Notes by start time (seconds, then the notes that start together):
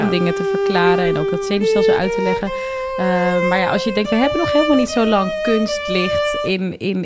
0.00 G4
1.60 A4
2.00 A#4
2.45 C5
4.04 D5
4.88 D#5
5.67 D5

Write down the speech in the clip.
om dingen te verklaren en ook dat zenuwstelsel uit te leggen. Eh, maar ja, als je denkt, we hebben nog helemaal niet zo lang kunstlicht in, in,